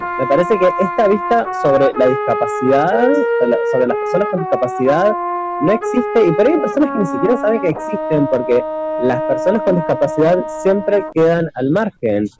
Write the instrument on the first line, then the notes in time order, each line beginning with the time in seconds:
trombone
0.00 F4
1.45 F#4
1.94 G#4
2.90 A#4
3.88 G#4
4.36 F#4
4.85 F4
5.81 G#4
6.77 C#4
7.76 D#4